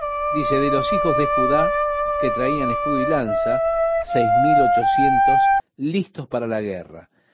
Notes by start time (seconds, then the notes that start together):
0.00 D5
3.24 E5
4.06 F5
4.80 G5